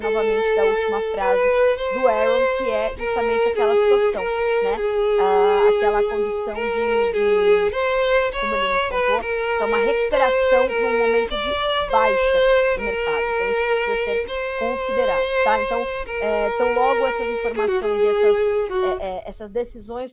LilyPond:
\new Staff \with { instrumentName = "violin" } { \time 4/4 \tempo 4 = 101 a'2 b'4 c''4~ | c''4 ais'4 gis'4 ais'4 | gis'2. ais'4 | gis'4 c''4 cis''4 b'8 ais'8~ |
ais'4 c''4 ais'4 d''4 | c''4. ais'2~ ais'8 | c''2. ais'4~ | ais'4. gis'16 fis'16 gis'4. fis'8 | }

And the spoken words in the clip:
novamente da última frase do Aaron, que é justamente aquela situação, né? Uh, aquela condição de, de como ele nos pontuou, que é uma recuperação num momento de baixa do mercado. Então, isso precisa ser considerado, tá? Então, é, tão logo essas informações e essas, é, essas decisões